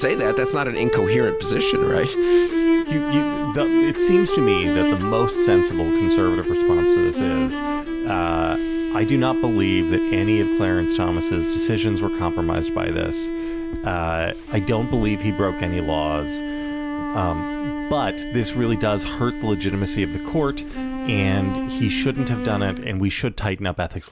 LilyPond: \new Staff \with { instrumentName = "viola" } { \time 4/4 \tempo 4 = 84 g'4 a'4 g'4 f'8 e'8 | d'4 e'8 f'8 g'8 d'8 g'8 f'8 | e'4 f'4 c'8 d'8 e'4~ | e'1~ |
e'1~ | e'16 d'2.~ d'8.~ | d'1~ | d'4 c'2 b4 | }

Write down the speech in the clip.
say that. That's not an incoherent position, right? You, you, the, it seems to me that the most sensible conservative response to this is, uh, I do not believe that any of Clarence Thomas's decisions were compromised by this. Uh, I don't believe he broke any laws. Um, but this really does hurt the legitimacy of the court, and he shouldn't have done it. And we should tighten up ethics